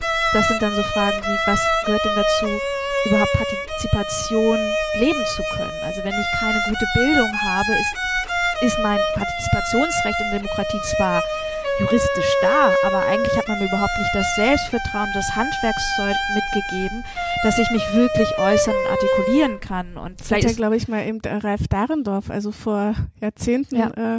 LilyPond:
\new Staff \with { instrumentName = "violin" } { \time 4/4 \tempo 4 = 98 e''4 dis''4 e''4 dis''4 | cis''2 dis''2~ | dis''2 f''4 fis''4 | gis''4 fis''8 f''8 dis''4 f''4~ |
f''4 dis''2 cis''4~ | cis''2 f''2 | g''1 | f''4 dis''4 d''8 c''4. | }